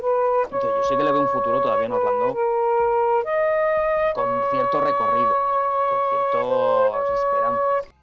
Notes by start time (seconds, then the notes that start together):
0.00 B4
0.50 C#5
1.86 B4
2.32 A#4
3.24 D#5
4.14 C#5
6.47 C5
6.89 C#5